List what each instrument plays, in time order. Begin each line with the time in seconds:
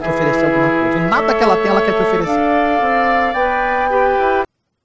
0.00 bassoon E3, clarinet E4, oboe G#4, flute E5
1.12 bassoon A3, clarinet A4, oboe C#5
2.23 bassoon D4, oboe D5, flute F5
2.80 bassoon C4
3.33 bassoon B3, clarinet B4, flute G5
3.90 clarinet G4, oboe B4
4.18 bassoon E4